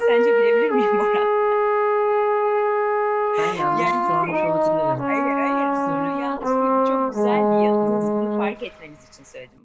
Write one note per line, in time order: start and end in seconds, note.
0.00 0.70 A#4
0.70 3.56 G#4
3.56 4.28 F4
4.31 4.98 D#4
4.98 6.41 C#4
6.42 7.12 C4
7.12 8.55 G#3